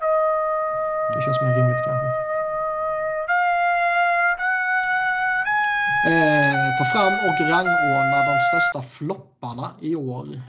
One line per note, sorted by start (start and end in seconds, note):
0.00 3.27 D#5
3.27 4.36 F5
4.37 5.45 F#5
5.45 6.53 G#5
6.53 7.62 F#5
7.64 8.72 F5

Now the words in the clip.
Det känns mer rimligt kanske. Eh, ta fram och rangordna de största flopparna i år.